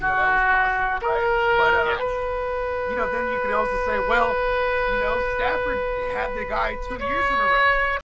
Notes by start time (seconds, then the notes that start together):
0.00 F#4
1.01 A#4
1.99 B4
7.00 C#5